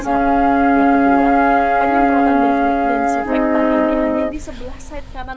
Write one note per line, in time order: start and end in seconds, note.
0.00 3.21 C#4
0.00 3.24 C#4
0.00 4.33 G#4
0.00 3.26 F5
3.23 4.32 C4
3.23 4.30 D#4
3.23 4.33 D#5